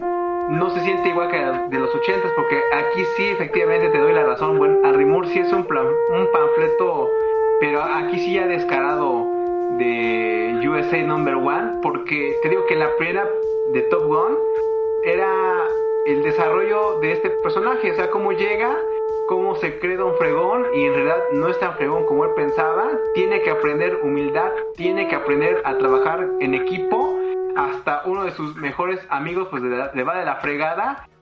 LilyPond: \new Staff \with { instrumentName = "horn" } { \time 4/4 \tempo 4 = 69 f'2 ais'2 | a'4 g'4 f'8 ais'4. | a'4 f'2.~ | f'2 ais'4 a'4~ |
a'1~ | a'2. b'4~ | b'4 a'2.~ | a'8 e'8 a'8 g'8 fis'2 | }